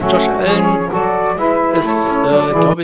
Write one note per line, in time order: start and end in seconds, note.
0.00 0.43 F#3
0.00 0.42 A3
0.00 0.43 C#4
0.00 0.44 F#4
0.43 0.89 F3
0.43 0.90 C#4
0.43 0.90 G#4
0.43 0.90 C#5
0.90 1.35 F#3
0.90 1.35 F#4
0.90 1.36 A4
0.90 1.37 D5
1.35 1.81 G#3
1.35 2.27 E4
1.35 1.83 B4
1.35 1.83 E5
1.83 2.06 A3
1.83 2.51 A4
1.83 2.30 C#5
2.06 2.29 C#4
2.29 2.52 F#3
2.29 2.51 D4
2.29 2.73 D5
2.51 2.73 E3
2.51 2.73 E4
2.51 2.73 G#4